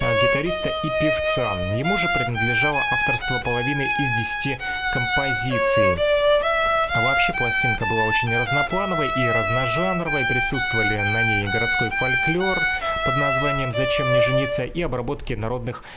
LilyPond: \new Staff \with { instrumentName = "violin" } { \time 4/4 \tempo 4 = 131 cis''4 dis''2. | f''4 g''4 gis''4 fis''8 gis''8~ | gis''2 fis''2 | cis''4 d''4 e''4 f''4 |
g''4 a''4 g''8 f''8 e''4~ | e''2 g''4 fis''4 | g''4 fis''4 g''4 fis''4 | e''2 d''2 | }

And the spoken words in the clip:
гитариста и певца певца. Ему же принадлежало авторство половины из десяти композиций. Вообще пластинка была очень разноплановой и разножанровой. Присутствовали на ней городской фольклор под названием «Зачем не жениться» и обработки народных